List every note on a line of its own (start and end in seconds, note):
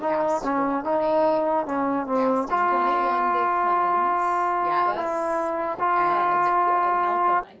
0.00 0.41 D#4
0.43 0.84 C#4
0.84 1.66 D#4
1.66 2.06 C#4
2.06 2.47 C4
2.50 4.95 F4
4.95 5.78 E4
5.79 7.43 F4